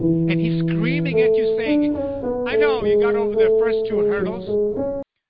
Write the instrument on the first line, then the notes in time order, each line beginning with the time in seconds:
tuba
0.00 E3
1.11 A3
1.65 D4
1.94 C#4
2.23 B3
2.51 A3
2.80 G#3
3.34 A3
3.90 G#3
4.19 F#3
4.47 G#3
4.76 C#4